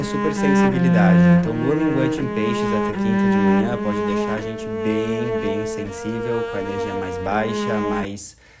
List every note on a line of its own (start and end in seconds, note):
0.00 0.36 G#3
0.36 0.72 G3
0.72 1.44 F3
1.44 2.17 D#3
2.20 2.93 G#3
2.95 3.64 G3
3.64 4.37 G#3
4.40 5.86 A3
5.86 7.30 A#3
7.30 8.03 G#3